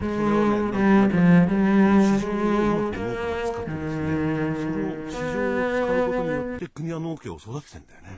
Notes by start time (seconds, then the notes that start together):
0.00 G#3
0.73 G3
1.12 F3
1.47 G3
2.19 G#3
2.95 A#3
3.67 D#3
5.12 B3